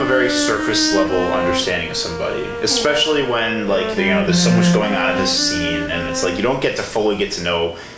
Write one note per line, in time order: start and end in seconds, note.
0.00 0.55 D4
0.56 1.08 D#4
1.08 1.63 C4
1.63 3.69 A#3
3.70 3.97 A3
3.97 4.24 G3
4.26 4.81 F3
4.81 5.36 C4
5.36 5.90 D4
5.90 6.45 C4